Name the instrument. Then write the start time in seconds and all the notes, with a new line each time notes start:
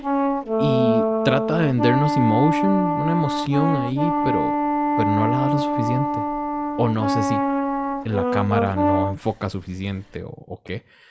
saxophone
0.00 C#4
0.43 A3
1.75 D4
3.47 C#4
3.92 D4
6.95 C#4
8.09 B3
8.47 A#3
8.72 D4